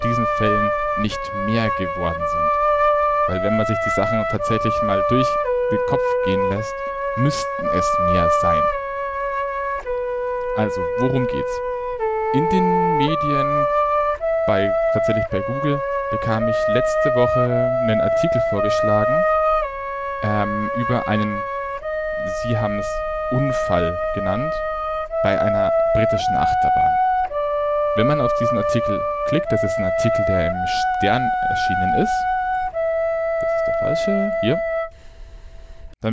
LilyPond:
\new Staff \with { instrumentName = "flute" } { \time 4/4 \tempo 4 = 55 d''4 cis''4 d''4 e''4 | d''4 b'4 cis''4 d''4 | cis''4 b'2 a'4 | d''4 e''4 cis''4 dis''4 |
e''4 dis''4 cis''2 | dis''2. e''4 | fis''4 d''2 e''4 | fis''2 e''2 | }